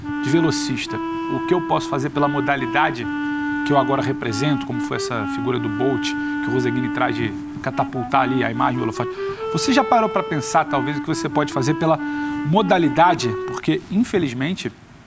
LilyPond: \new Staff \with { instrumentName = "clarinet" } { \time 4/4 \tempo 4 = 141 d'2 e'2~ | e'4 d'4 e'4 d'4~ | d'2 cis'4 d'8 g'8 | cis'4 d'2.~ |
d'2 cis'8 b8 cis'4 | d'8 e'8 fis'8 g'8 a'2~ | a'4 d'4 e'8 d'8 e'4 | d'4. cis'8 d'8 e'8 fis'4 | }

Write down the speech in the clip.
de velocista, o que eu posso fazer pela modalidade que eu agora represento, como foi essa figura do Bolt, que o Roseguini traz de catapultar ali a imagem do holofote. Você já parou para pensar, talvez, o que você pode fazer pela modalidade, porque infelizmente